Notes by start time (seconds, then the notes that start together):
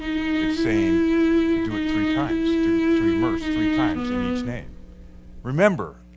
0.00 D#4
0.56 E4
1.70 D#4
2.27 E4
3.40 D#4
3.95 B3